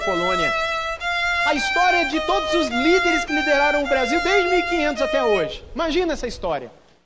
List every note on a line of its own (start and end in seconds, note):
0.00 0.98 E5
1.00 1.55 F5
1.55 2.11 G5
2.14 2.70 D#5
2.70 3.26 F5
3.27 3.83 G5
3.84 4.95 F5
4.95 5.51 D#5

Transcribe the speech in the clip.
Colônia. A história de todos os líderes que lideraram o Brasil desde 1500 até hoje. Imagina essa história.